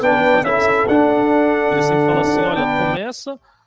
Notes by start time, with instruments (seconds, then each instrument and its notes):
0.00 tuba B3, trombone D4, horn B4, trumpet G5
0.42 tuba C#4, trombone E4, horn A4, trumpet E5
0.87 tuba D4, trombone D4, trumpet F#5
1.70 tuba D3
2.12 tuba C#4
2.24 tuba D4
2.36 tuba C#4
2.54 tuba B3, horn B4, trumpet G5